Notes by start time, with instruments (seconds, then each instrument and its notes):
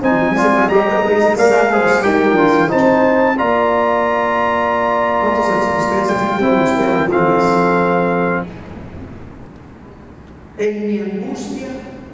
0.00 tuba C4, trombone D#4, horn C5, trumpet G#5
0.35 trombone F4, horn D5
0.68 tuba G3, trombone G4, horn D#5, trumpet A#5
1.02 tuba G#3, trombone D#4
1.35 tuba A#3, trombone A#4, horn D5, trumpet F5
1.72 trombone G#4, horn C5
2.02 tuba D#4, trombone G4, horn A#4, trumpet G5
2.34 tuba D4, trombone F4
2.68 tuba C4, trombone D#4, horn C5, trumpet A5
3.37 tuba A#3, trombone F4, horn D5, trumpet A#5
6.08 trumpet G5
6.39 tuba C4, trombone E4, horn C5
6.75 horn A#4
7.07 tuba F3, trombone C4, horn A4, trumpet F5